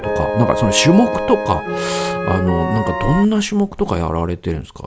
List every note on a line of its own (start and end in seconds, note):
0.00 1.64 G#3
0.00 1.64 D#4
0.00 1.62 C5
0.00 2.45 G#5
1.64 2.43 F3
1.64 2.45 G#4
1.64 3.25 C#5
2.43 3.24 F#3
2.43 2.83 F#4
2.43 3.25 A#5
2.83 3.24 F4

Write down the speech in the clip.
とか、なんかその種目とか、あの、なんかどんな種目とかやられてるんですか？